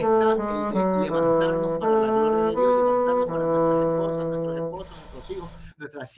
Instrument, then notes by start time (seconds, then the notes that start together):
bassoon
0.00 A3
0.37 G#3
0.73 F#3
1.07 E3
1.80 A3
2.53 B3
3.27 E3